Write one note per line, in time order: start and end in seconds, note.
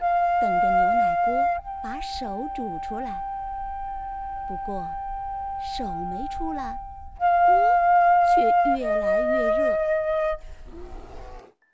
0.00 1.57 F5
1.57 7.17 G5
7.17 8.77 F5
8.80 10.40 D#5